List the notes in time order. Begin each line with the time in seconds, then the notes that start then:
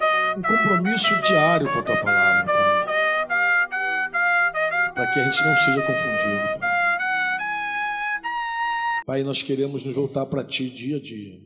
0.00 D#5
0.43 E5
0.84 F#5
1.02 E5
1.22 D#5
1.64 C#5
1.85 D#5
2.05 F5
2.46 D5
2.87 D#5
3.29 F5
3.70 F#5
4.12 F5
4.53 D#5
4.70 F5
4.95 F#5
5.36 F5
5.76 D#5
6.61 F5
6.98 F#5
7.38 G#5
8.23 A#5